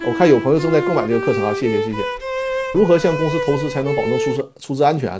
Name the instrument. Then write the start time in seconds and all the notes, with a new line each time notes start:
violin
0.00 E4
0.57 F4
1.09 G4
1.62 A4
1.92 B4
2.20 C5
2.75 B4
3.84 A4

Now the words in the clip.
我看有朋友正在购买这个课程啊，谢谢谢谢。如何向公司投资才能保证出资出资安全啊？